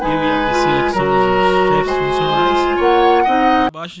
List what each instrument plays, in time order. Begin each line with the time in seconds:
0.00 bassoon G#3, clarinet D#4, oboe B4, flute G#5
0.50 clarinet F4
0.91 bassoon F#3, clarinet F#4, oboe A#4, flute A#5
1.84 bassoon G#3, oboe C5, flute G#5
2.33 clarinet F4
2.76 bassoon A#3, oboe C#5, flute F#5
3.24 bassoon C4, clarinet D#4, oboe D#5